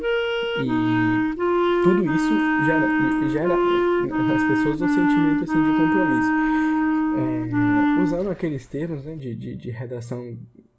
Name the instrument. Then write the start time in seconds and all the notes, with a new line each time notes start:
clarinet
0.00 A#4
0.65 D#4
1.36 F4
2.03 D#4
3.41 F4
4.07 D#4
4.77 D4
5.45 D#4
7.48 D4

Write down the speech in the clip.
E tudo isso gera, gera nas pessoas um sentimento assim de compromisso. É, usando aqueles termos né, de, de, de, redação,